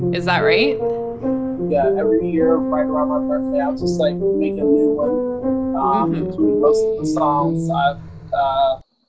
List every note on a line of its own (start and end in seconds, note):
0.00 0.39 F3
0.39 0.79 A3
0.79 1.19 A#3
1.22 1.57 C4
1.57 1.77 F3
1.81 2.01 G3
2.01 2.19 A3
2.19 2.39 F3
2.39 3.79 C4
3.80 4.20 F3
4.20 4.59 G3
4.59 4.99 A3
5.01 5.41 B3
5.42 5.81 C4
5.81 5.99 F#3
5.99 6.19 E3
6.19 6.39 F#3
6.41 6.60 G#3
6.60 6.99 A3
6.99 7.39 D#3
7.39 7.79 E3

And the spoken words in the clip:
Is that right? Yeah, every year, right around my birthday, I'll just like make a new one, um, Mhm. include most of the songs I uh,